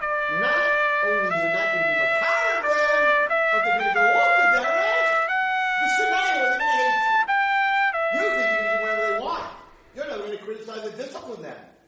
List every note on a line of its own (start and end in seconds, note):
0.00 1.30 D5
1.30 2.62 E5
2.62 3.28 D5
3.29 3.62 E5
3.62 3.79 F5
3.79 3.95 G5
3.95 4.61 F5
4.62 5.28 E5
5.28 6.59 F#5
6.59 7.25 A5
7.27 7.92 G5
7.92 9.24 E5